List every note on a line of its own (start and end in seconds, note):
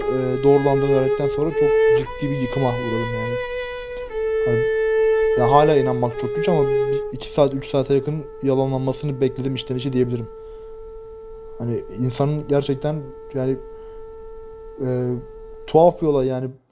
0.00 1.51 G#4
1.51 2.02 A4
2.05 4.08 B4
4.09 6.12 A4
6.12 7.11 G#4
7.11 16.26 A4